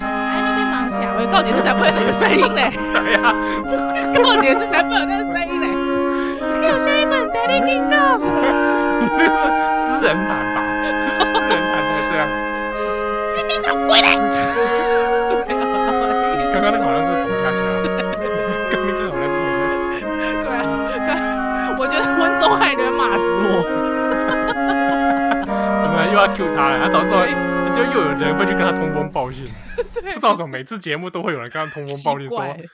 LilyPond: <<
  \new Staff \with { instrumentName = "flute" } { \time 4/4 \tempo 4 = 66 dis''2. c''4 | f''2 cis''4 dis''4 | f''8 fis''8 gis''4 g''4 gis''4~ | gis''2 dis''4 f''4 |
fis''4 gis''8 fis''8 f''4 dis''4~ | dis''4 cis''4 dis''2 | cis''2 dis''4 f''4 | dis''8 cis''8 b'4 cis''4 ais'4 | }
  \new Staff \with { instrumentName = "oboe" } { \time 4/4 gis'4 ais'2 gis'4~ | gis'1~ | gis'4 ais'2 c''4~ | c''2. cis''4~ |
cis''4 dis''4. cis''4. | c''4 gis'4 c''8 ais'8 gis'8 fis'8 | f'4 ais'4. gis'4. | ais'4 gis'2 fis'4 | }
  \new Staff \with { instrumentName = "clarinet" } { \time 4/4 c'4 ais2 dis'4 | cis'2 f'4 dis'4 | cis'8 dis'8 f'4 dis'2~ | dis'2 gis'2 |
ais'4 gis'4. ais'16 b'16 ais'4 | gis'8 fis'8 f'4 dis'8 cis'8 c'4 | cis'4 f'4 dis'4 cis'4 | ais4 dis'4 cis'2 | }
  \new Staff \with { instrumentName = "bassoon" } { \time 4/4 gis4 g2 gis4 | cis2 cis'4 c'4 | cis'4 d'4 dis'4 gis4~ | gis2. cis'4 |
ais4 c'4 cis'4 fis4 | gis4 cis4 gis2 | cis4 ais4 c'4 cis'4 | g4 gis8 fis8 f4 fis4 | }
>>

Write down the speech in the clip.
来，你被忙下，我告解室才不会有那个声音嘞。对呀，告解室才不会有那个声音嘞。有下一本代理警告，你那是私人谈吧？私人谈才这样。谁警告归来？没有了，我的意思。刚刚那个好像是彭恰恰，刚刚那个好像是彭恰恰。对啊，刚我觉得温宗海人骂死我。怎么又要 Q 他了？他导致我就又有人会去跟他通风报信。不知道怎么每次节目都会有人跟他通风报信，说